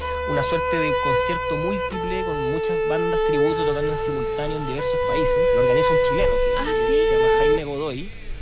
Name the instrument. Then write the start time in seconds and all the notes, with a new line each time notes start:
violin
0.00 B4
1.92 A4
4.77 B4
6.65 A4